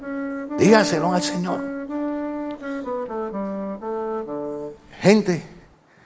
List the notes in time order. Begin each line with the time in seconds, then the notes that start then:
0.00 C#4
0.47 D4
1.41 C#4
1.87 D4
2.60 C#4
2.83 B3
3.07 A3
3.31 G3
3.80 A3
4.25 D3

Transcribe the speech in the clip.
Dígaselo al Señor. Gente,